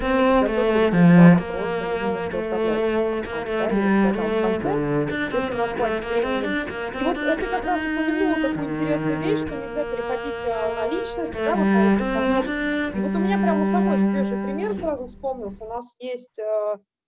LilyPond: \new Staff \with { instrumentName = "cello" } { \time 4/4 \tempo 4 = 130 c'4 a4 f4 ais4~ | ais4 a2 ais8 a8 | g4 a4 d4 d'8 c'8 | ais8 a8 ais8 c'8 d'8 ais8 c'8 d'8 |
ais8 dis'2 dis4.~ | dis8 ais2.~ ais8~ | ais8 a8 g4 c'4 d'4 | g1 | }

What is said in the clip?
менее, подготовила еще и два вопроса именно для управляющих компаний, да, я их задам в конце, если у нас хватит времени. И вот ты как раз упомянула такую интересную вещь, что нельзя переходить на личности, да, вот на эти, на внешние, и вот у меня прямо у самой свежий пример сразу вспомнился. У нас есть э,